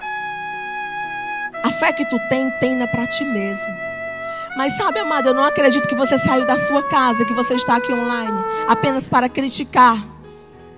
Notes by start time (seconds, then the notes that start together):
0.00 G#5
1.52 E5
4.49 F#5
4.90 E5
5.25 D5
6.02 E5
6.39 D5
6.76 C#5
7.52 B4
8.24 A4